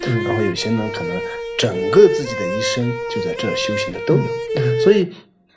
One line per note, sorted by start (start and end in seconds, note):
0.00 0.55 F4
0.55 1.67 A#4
1.71 2.24 A4
2.24 2.80 C5
2.80 3.35 A#4
3.35 3.91 C5
3.93 4.48 A#4
4.48 5.02 A4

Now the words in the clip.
嗯然后有些呢，可能整个自己的一生就在这儿修行的都有。嗯所以